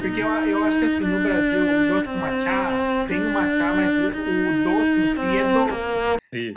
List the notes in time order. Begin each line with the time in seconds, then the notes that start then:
0.00 D#4
1.02 D4
2.05 C4
3.08 D4
4.12 D#4
5.16 C4
5.69 A#3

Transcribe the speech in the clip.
porque eu, eu acho que assim, no Brasil, doce com matcha, tem o matcha, mas o doce em si é doce. Isso.